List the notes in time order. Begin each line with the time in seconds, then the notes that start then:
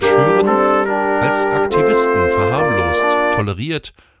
0.01 G3 A#3 D4 G4
0.46 C4 A4
0.85 D4 G4 A#4
1.69 A3 C4 F4 C5
2.55 A#3 D5
3.02 D4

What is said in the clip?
schüren, als Aktivisten verharmlost, toleriert